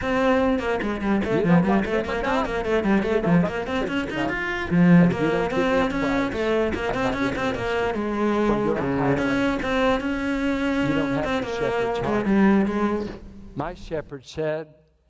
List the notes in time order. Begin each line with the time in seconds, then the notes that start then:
0.01 C4
0.59 A#3
0.82 G#3
1.01 G3
1.24 A3
1.43 F3
1.63 G3
1.85 A3
2.04 A#3
2.24 C4
2.45 A#3
2.65 A3
2.83 G3
3.02 A3
3.25 F3
3.46 A#3
3.67 C4
3.87 C#4
4.10 D#4
4.29 F4
4.70 F3
5.11 A#3
5.51 C4
5.90 C#4
6.32 A3
6.74 A#3
6.94 C4
7.13 C#4
7.35 C4
7.55 A#3
7.94 G#3
8.79 C#3
9.17 C#4
9.62 C4
10.00 C#4
11.24 C4
11.42 A#3
12.05 G#3
12.25 G3
12.65 G#3